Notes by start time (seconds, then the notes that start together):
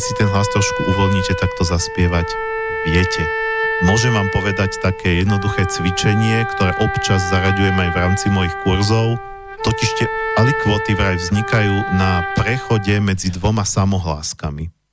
0.00 B4
1.78 A4
5.26 G4
9.58 A4
11.33 G4